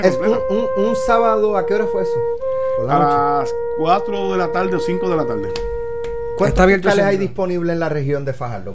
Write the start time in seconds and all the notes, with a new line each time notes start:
0.00 C5
1.45 A#4
2.39 C5
2.90 A#4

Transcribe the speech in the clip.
Es un, sábado, ¿a qué hora fue eso? Por la a las 4 de la tarde o 5 de la tarde. ¿Cuántos fiscales hay disponibles en la región de Fajardo?